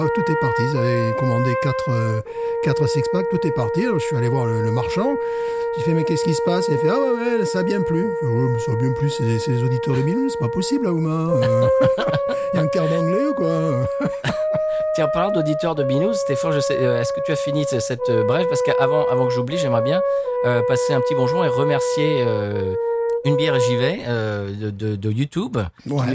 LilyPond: \new Staff \with { instrumentName = "horn" } { \time 4/4 \tempo 4 = 80 ais'4 c''2 ais'4~ | ais'1~ | ais'1~ | ais'2. c''4 |
cis''2. dis''4~ | dis''4 cis''2. | b'2 cis''4 b'4~ | b'2 ais'4 b'4 | }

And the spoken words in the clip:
Ah, tout est parti. Ils avaient commandé quatre, euh, quatre six packs, tout est parti. Alors, je suis allé voir le, le marchand. J'ai fait, mais qu'est-ce qui se passe? Il a fait, ah, ouais, ouais, ça a bien plu. Fait, Ouais, mais ça a bien plu, c'est, les auditeurs de Milou, c'est pas possible, là, Ouma. Euh, Il y a un quart d'anglais ou quoi? Tiens, en parlant d'auditeurs de Binous, Stéphane, je sais, euh, est-ce que tu as fini ce- cette euh, brève? Parce qu'avant avant que j'oublie, j'aimerais bien euh, passer un petit bonjour et remercier euh, une bière et j'y vais euh, de, de, de YouTube Ouais.